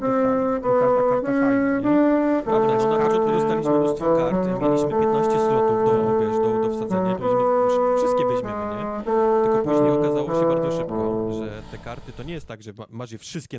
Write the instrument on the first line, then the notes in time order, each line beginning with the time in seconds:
bassoon
0.00 C4
0.62 B3
1.21 C#4
1.82 D4
2.45 A3
3.62 D3
3.99 E3
4.29 F#3
4.59 D3
4.90 A3
6.88 F#3
7.19 B3
8.42 G#3
9.05 A3
9.63 D3
10.26 E3
10.86 A2